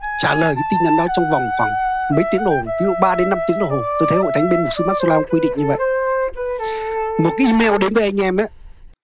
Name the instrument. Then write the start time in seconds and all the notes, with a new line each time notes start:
flute
0.00 G#5
0.55 A5
1.06 F#5
2.11 E5
2.37 F#5
2.50 G5
2.65 E5
3.69 D5
4.22 E5
4.75 D5
4.99 C5
5.29 B4
5.56 A4
5.78 C5
6.35 B4
6.58 A4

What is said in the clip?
trả lời cái tin nhắn đó trong vòng khoảng mấy tiếng đồng hồ, ví dụ 3 đến 5 tiếng đồng hồ. Tôi thấy hội thánh bên mục sư Maxwell quy định như vậy. Một cái email đến với anh em ấy,